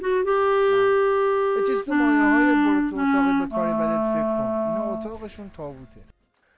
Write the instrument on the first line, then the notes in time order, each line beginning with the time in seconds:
clarinet
0.00 F#4
0.24 G4
1.87 D4
2.93 C#4
3.49 A3